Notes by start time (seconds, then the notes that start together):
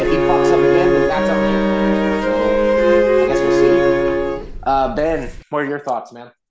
0.00 C#3 F4 G#4 C#5
1.11 G3 D#4 A#4
2.21 G#3 C5
2.77 F4 G#4
3.05 F#4
3.29 C#3 F4 C#5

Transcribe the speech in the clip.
If he fucks up again, then that's on him. So I guess we'll see. Uh, ben, what are your thoughts, man?